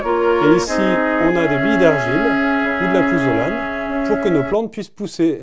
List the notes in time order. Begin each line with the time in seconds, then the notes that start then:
0.00 A#3 F4 A#4 C#5
0.66 C4 D#4 G#4 D#5
1.33 C#4 E5
2.63 C#3
3.87 C#4